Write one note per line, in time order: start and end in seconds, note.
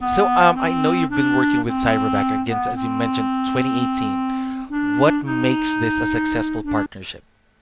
0.01 0.55 B3
0.55 1.09 C4
1.09 1.64 D4
1.65 2.47 C4
2.47 2.75 B3
2.75 4.67 C4
4.68 5.23 D4
5.24 6.61 D#4
6.63 6.86 D4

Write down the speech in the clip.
So, um, I know you've been working with Cyberback again, as you mentioned, 2018. What makes this a successful partnership?